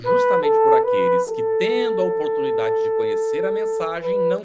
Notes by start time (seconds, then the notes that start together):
0.04 B4
0.42 A4
0.83 B4
1.27 A4
4.01 B4